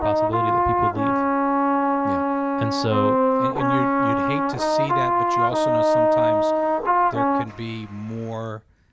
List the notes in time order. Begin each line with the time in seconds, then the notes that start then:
0.00 D#4
0.31 F4
0.94 C#4
2.89 C4
3.58 C#4
4.57 D#4
4.89 F4
5.51 D#4
6.85 F4
7.14 C#4